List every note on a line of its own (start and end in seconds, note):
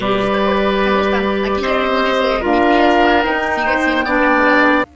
0.00 1.60 G3
0.00 2.40 G4
0.00 1.62 B4
0.00 1.61 D5
1.60 2.42 C4
1.60 2.40 C5
1.60 2.44 D#5
2.40 3.24 D4
2.40 3.21 F4
2.40 3.61 A#4
2.40 3.22 F5
3.22 4.04 D#4
3.22 4.05 D#4
3.22 4.84 G5
3.65 4.04 C5
4.04 4.84 B3
4.04 4.84 D4
4.04 4.84 D5